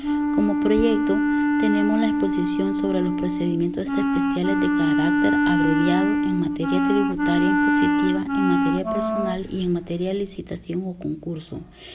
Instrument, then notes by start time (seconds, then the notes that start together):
clarinet
0.00 D4
3.83 C#4
4.40 D4
6.59 C#4
7.15 D4
8.24 C#4
8.81 A3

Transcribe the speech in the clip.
Como proyecto, tenemos la exposición sobre los procedimientos especiales de carácter abreviado en materia tributaria impositiva, en materia personal y en materia de licitación o concurso.